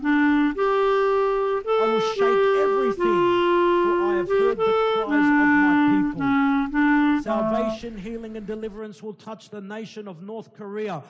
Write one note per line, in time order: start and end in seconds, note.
0.00 0.54 D4
0.55 1.62 G4
1.64 2.15 A4
2.15 2.96 G4
2.96 4.26 F4
4.26 4.53 G4
4.56 5.06 A4
5.06 6.13 D4
6.15 6.68 C#4
6.69 7.23 D4
7.24 7.77 A3